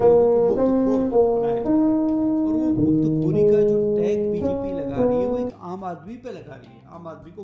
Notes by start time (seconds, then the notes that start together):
0.00 A#3
0.56 C4
1.11 A#3
1.64 D#4
2.77 D#3
3.31 G#3
4.40 C#4
4.96 B3